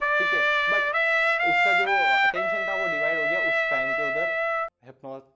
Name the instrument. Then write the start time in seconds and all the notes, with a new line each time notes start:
trumpet
0.00 D5
0.93 E5
1.39 F5
1.86 G5
2.35 E5